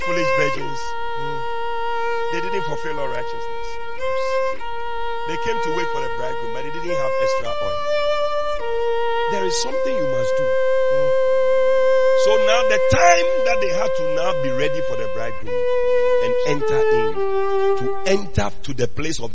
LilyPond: \new Staff \with { instrumentName = "violin" } { \time 4/4 \tempo 4 = 105 c''4 ais'2.~ | ais'2. c''4 | ais'1 | c''4 d''2 ais'4~ |
ais'4 c''2.~ | c''1~ | c''2. b'4~ | b'4 a'4 g'2 | }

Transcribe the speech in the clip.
foolish virgins. Mm. They didn't fulfill all righteousness. They came to wait for the bridegroom, but they didn't have extra oil. There is something you must do. Mm. So now the time that they had to now be ready for the bridegroom and enter in, to enter to the place of